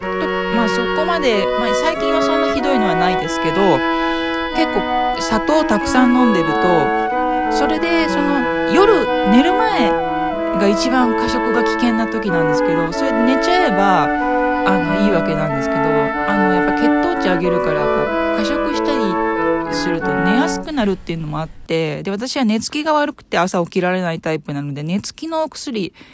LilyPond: <<
  \new Staff \with { instrumentName = "flute" } { \time 4/4 \tempo 4 = 93 cis''2 dis''4 e''4 | fis''4 gis''2 fis''4 | gis''2 fis''2 | gis''2 fis''4 gis''8 fis''8 |
e''4 cis''2 b'4 | e''4 fis''2 e''4~ | e''4 fis''2 d''4 | e''8 d''8 cis''4 b'4 a'4 | }
  \new Staff \with { instrumentName = "oboe" } { \time 4/4 ais'2 b'4 cis''4 | b'1~ | b'4 cis''2 b'4~ | b'1~ |
b'4 a'2 fis'8 gis'8 | a'2 b'2 | a'2. b'4~ | b'4. a'4 gis'8 fis'4 | }
  \new Staff \with { instrumentName = "clarinet" } { \time 4/4 fis'2. gis'4 | fis'4 e'2 b4 | e'2. dis'4 | e'2 dis'4 e'8 dis'8 |
e'2. d'4 | e'4 d'2. | cis'4 d'4. e'8 fis'4 | e'2~ e'8 d'8 cis'4 | }
  \new Staff \with { instrumentName = "bassoon" } { \time 4/4 fis2 b4 cis'4 | dis'4 e'2 dis'4 | e'8 dis'8 cis'8 b8 a4 b8 a8 | gis8 fis8 e4 b4 e4 |
gis4 a2 b4 | cis'4 d'4 b4 g4 | a4 d4 d'8 cis'8 b8 a8 | gis4 a4 e4 fis4 | }
>>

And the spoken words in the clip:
と、まあそこまで、まあ最近はそんなひどいのはないですけど、結構砂糖たくさん飲んでると、それでその夜寝る前が一番過食が危険な時なんですけど、それで寝ちゃえば、あの、いいわけなんですけど、あの、やっぱ血糖値上げるから、こう、過食したりすると寝やすくなるっていうのもあって、で、私は寝つきが悪くて朝起きられないタイプなので、寝つきのお薬